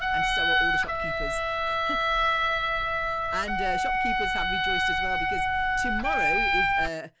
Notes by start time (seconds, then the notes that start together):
0.00 F#5
0.87 E5
3.46 F#5
6.03 G5